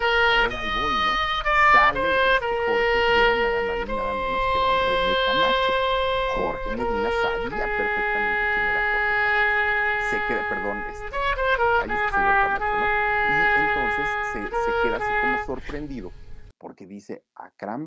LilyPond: \new Staff \with { instrumentName = "oboe" } { \time 4/4 \tempo 4 = 124 ais'4 dis''2 d''4 | c''4 ais'2. | c''1~ | c''2 ais'4. gis'8~ |
gis'1~ | gis'2. cis''8 c''8 | ais'8 gis'8 g'4 gis'2~ | gis'2 ais'4 gis'4 | }